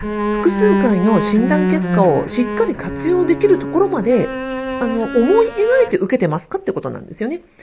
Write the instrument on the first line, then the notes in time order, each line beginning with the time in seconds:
cello
0.01 G#3
0.46 G3
0.90 G#3
1.37 F#3
1.81 F3
2.05 C#3
2.29 G#3
2.75 C#3
4.09 C4
5.00 C#4
5.45 A#3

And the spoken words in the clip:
複数回の診断結果をしっかり活用できるところまで、あの、思い描いて受けてますかってことなんですよね。